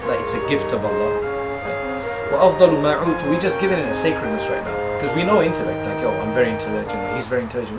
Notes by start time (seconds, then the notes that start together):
0.00 A#3 F4 A#4 C#5
0.21 G#3
0.37 G3 D#4
0.81 G#3 G#4 C5
1.21 C#4 F5
1.60 G#4 C#5
1.82 C4
2.02 A#3 A#4
2.25 G#3
2.39 G3 D#4 A#5
2.62 G#3
2.82 G3
3.03 F3 F4 C5 G#5
3.24 C4
3.41 A#3 C#4 A#4 G5
3.80 C4 D#4 G#4 G#5
4.22 A#3 G4 G5
4.65 G#3 C5 F5
5.04 A#3 D4 A#4
5.42 D#3 D#4 G5
6.84 A#3 D4 F5
7.06 G#4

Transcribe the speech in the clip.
That it's a gift of Allah, right? Afdalu ma'ut, we just giving it a sacredness right now because we know intellect. Like, oh, I'm very intelligent. Or He's very intelligent.